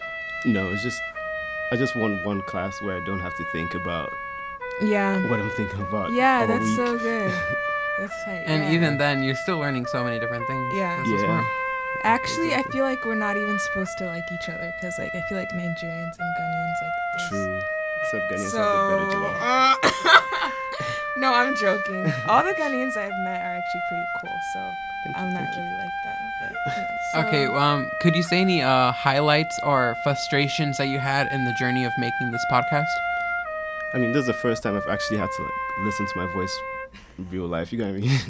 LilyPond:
\new Staff \with { instrumentName = "trumpet" } { \time 4/4 \tempo 4 = 52 e''4 dis''4 cis''2 | b'4 cis''4 d''4 e''4~ | e''8 d''8 c''2 d''4 | e''2 f''4 dis''4 |
d''4 c''4 d''4 dis''4 | f''4 g''2 f''4 | dis''8 f''2~ f''8 g''4 | f''4 dis''4 d''8 c''4. | }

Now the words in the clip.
No, it's just I just want one class where I don't have to think about Yeah. what I'm thinking about. Yeah, all that's week. so good. That's tight. And yeah. even then, you're still learning so many different things. Yeah. That's Yeah. smart. Actually, I feel like we're not even supposed to like each other because like I feel like Nigerians and Ghanaians like there's- True. Except Ghanaians so, have the better jollof. uh, no, I'm joking. All the Ghanaians I've met are actually pretty cool. So Thank I'm not thank you. really like that. But you know. Okay. So- Um, could you say any uh highlights or frustrations that you had in the journey of making this podcast? I mean, this is the first time I've actually had to like listen to my voice in real life. You know what I mean?